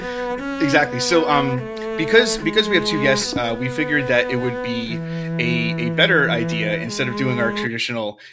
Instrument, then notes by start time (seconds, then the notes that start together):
cello
0.00 B3
0.39 C#4
0.79 B3
1.58 A3
2.40 G#3
3.24 B3
4.88 E3
6.86 G#3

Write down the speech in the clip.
exactly. So, um, because because we have two guests, uh, we figured that it would be a a better idea instead of doing our traditional.